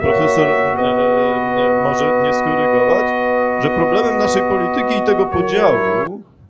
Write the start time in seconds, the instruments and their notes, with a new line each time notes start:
0.00 tuba A#3, trombone F#4, horn C#5, trumpet E5
0.75 tuba B3, horn B4, trumpet D#5
5.31 tuba F#3, horn A#4, trumpet C#5
5.69 trombone E4